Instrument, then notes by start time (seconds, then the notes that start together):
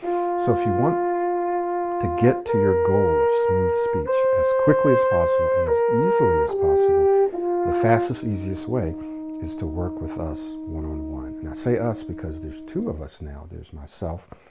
horn
0.02 F4
2.45 A#4
4.05 C5
5.68 A#4
6.49 G4
7.32 F4
8.10 D#4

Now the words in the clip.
So if you want to get to your goal of smooth speech as quickly as possible and as easily as possible, the fastest, easiest way is to work with us one on one. And I say us because there's two of us now there's myself